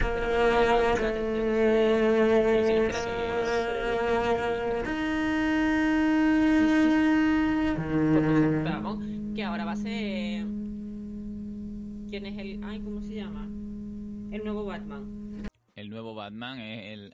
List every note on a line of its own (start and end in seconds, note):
0.00 0.97 A#3
0.98 2.90 A3
2.90 4.84 A#3
4.85 7.75 D#4
7.77 8.69 D#3
8.69 15.47 G#3